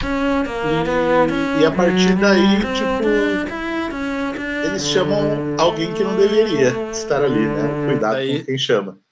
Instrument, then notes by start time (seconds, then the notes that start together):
cello
0.02 C#4
0.45 A#3
0.85 B3
1.29 C#4
1.75 F#3
2.17 G3
2.63 C4
3.03 D4
3.49 E4
3.91 C#4
4.36 D4
4.78 D3
5.65 A3
7.17 D3